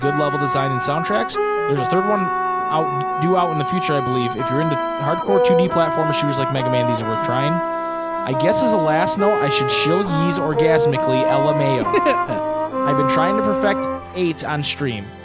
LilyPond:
\new Staff \with { instrumentName = "trombone" } { \time 4/4 \tempo 4 = 137 fis'2. gis'4 | fis'1~ | fis'2 e'2 | b4 e'2 dis'4 |
e'2. dis'4~ | dis'4 gis'2 cis'4 | ais4 dis'2 f'4 | dis'4 c'2. | }